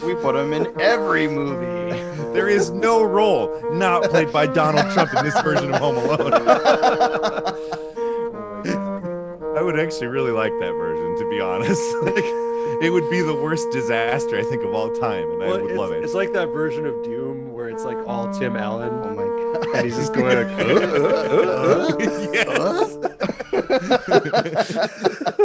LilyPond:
\new Staff \with { instrumentName = "bassoon" } { \time 4/4 \tempo 4 = 83 ais4 dis4 f4 ais,4 | dis4 ais4 c'8 g8 gis8 f8 | ais8 ais,8 dis2 ais8 gis8 | g8 f8 dis4 ais2~ |
ais1~ | ais1~ | ais8 a8 g4 a8 ais4 a8 | g4 a4 d2 | }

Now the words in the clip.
we put him in every movie. there is no role not played by Donald Trump in this version of Home Alone. Oh my god. I would actually really like that version, to be honest. Like, it would be the worst disaster I think of all time, and I would love it. It's like that version of Doom where it's like all Tim Allen, Oh my god. and he's just going like, "Uh, uh, uh, uh." yes.